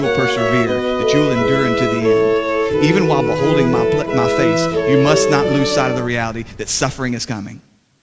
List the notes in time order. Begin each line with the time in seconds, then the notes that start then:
0.00 A#3 F#4 C#5 F#5
0.36 E5
0.66 B3 B4 D#5
1.00 A3
1.33 G#3 E4 E5
2.01 A3 A4 C#5
2.70 D#3 F#4 B4
3.37 E3 E4 G#4
3.70 F#3 A4
4.05 G#3 B4 E5
4.37 E3
4.72 A3 A4 C#5
5.06 G3
5.39 F#3 D4 D5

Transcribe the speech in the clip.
will persevere, that you will endure into the end. even while beholding my, my face, you must not lose sight of the reality that suffering is coming.